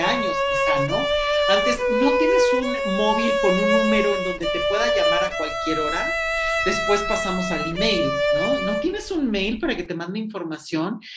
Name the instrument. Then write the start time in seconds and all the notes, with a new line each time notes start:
violin
0.00 C#5
0.88 D5
1.77 B4
2.61 C#5
4.42 D5
5.31 E5
7.76 D5